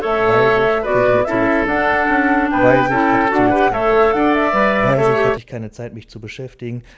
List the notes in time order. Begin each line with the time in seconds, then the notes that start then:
0.00 A3 A4 C#5 E5
0.82 B3 F#4 B4 D5
1.24 C#4 E4 A4 E5
1.66 D4 F#5
2.08 C#4
2.49 B3 B4 G5
2.89 C#4 E4 A4
3.28 D4 F#4 F#5
3.49 G4 B4
3.71 A3 A4 C#5 E5
4.13 D4 D5 F#5
4.33 E5
4.52 G3 B4
4.95 A3 A4 C#5
5.14 G4